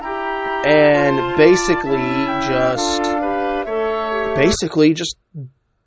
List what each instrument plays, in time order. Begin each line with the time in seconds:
0.00 bassoon E4, oboe G4, clarinet G4, flute A#5
0.91 bassoon F4, clarinet F4, oboe C5, flute A5
1.37 oboe D5
1.84 bassoon C#4, clarinet E4, oboe E5
2.27 flute G5
2.73 bassoon D4, clarinet F4, oboe A4, flute F5
3.20 clarinet G4, oboe B4
3.63 bassoon A3, clarinet A4, oboe C#5, flute E5
4.11 clarinet G4